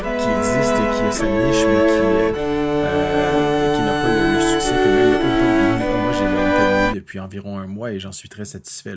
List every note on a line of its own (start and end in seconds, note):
0.00 1.15 G#3
0.00 1.19 B3
0.00 1.16 B4
0.00 1.18 E5
1.18 2.33 A3
1.18 2.34 E4
1.18 5.79 A4
1.18 2.33 C#5
2.33 4.63 D3
2.33 4.04 D4
2.33 6.35 F#5
4.04 4.61 E4
4.63 5.21 D4
4.63 5.18 F#4
5.18 5.78 C#4
5.18 5.76 E4
5.77 6.94 B3
5.77 6.93 D4
5.77 6.94 B4
6.35 6.93 G5